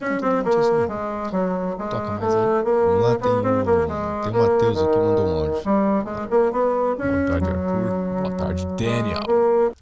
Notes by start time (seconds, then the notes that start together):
0.00 C#4
0.21 C4
0.44 A#3
0.88 G#3
1.31 F#3
1.78 G#3
2.20 A3
2.64 A#3
3.20 B3
3.42 C4
3.65 A#3
3.87 G#3
4.32 A#3
4.73 D#3
5.64 G3
6.04 G#3
6.30 A#3
6.52 B3
6.98 C#4
7.40 F#3
8.83 G#3
9.26 A#3